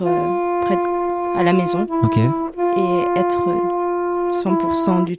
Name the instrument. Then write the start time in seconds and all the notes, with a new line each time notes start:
saxophone
0.00 F4
1.86 E4
2.53 F4
4.44 E4